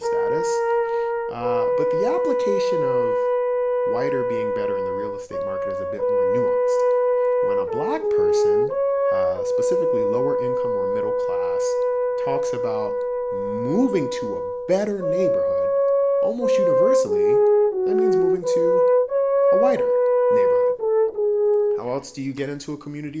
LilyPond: \new Staff \with { instrumentName = "horn" } { \time 4/4 \tempo 4 = 88 ais'2 b'2~ | b'2.~ b'8. cis''16~ | cis''8. b'2~ b'8 a'8 gis'16~ | gis'8. cis''4 b'2~ b'16~ |
b'1~ | b'2 cis''2 | c''4 gis'4 fis'4 b'4 | cis''4 b'4. a'8 gis'4 | }